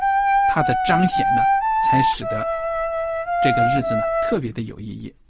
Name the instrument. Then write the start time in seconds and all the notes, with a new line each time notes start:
flute
0.00 G5
0.55 F#5
1.10 G5
1.60 A5
2.21 E5
3.25 F5
3.80 E5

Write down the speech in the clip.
他的彰显呢，才使得这个日子呢特别的有意义，